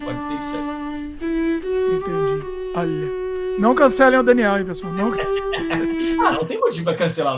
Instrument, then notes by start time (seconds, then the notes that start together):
viola
0.00 D4
1.21 E4
1.62 F#4
2.00 G4
2.41 F#4
4.81 G4
5.59 E4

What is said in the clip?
Pode ser isso aí. Entendi. Olha. Não cancelem o Daniel, hein, pessoal? Não ah, não tem motivo para cancelar.